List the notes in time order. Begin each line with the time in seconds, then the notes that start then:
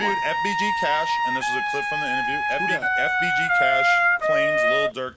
0.00 A#5
1.40 G#5
2.81 F#5
3.48 F5
4.20 D#5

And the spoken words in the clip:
interviewed FBG Cash, and this is a clip from the interview. FB, that? FBG Cash claims Lil Durk